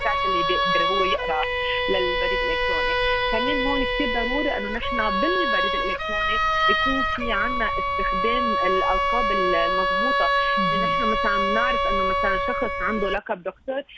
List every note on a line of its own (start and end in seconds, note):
0.00 1.17 C#5
1.17 4.77 B4
4.81 5.98 C#5
5.98 7.18 D#5
7.18 13.18 C#5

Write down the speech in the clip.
ساعة اللي بيقدر هو يقرأ للبريد الإلكتروني. كمان هون كثير ضروري إنه نحن بالبريد الإلكتروني يكون في عنا استخدام الألقاب المضبوطة. يعني نحن مثلا بنعرف إنه مثلا شخص عنده لقب دكتور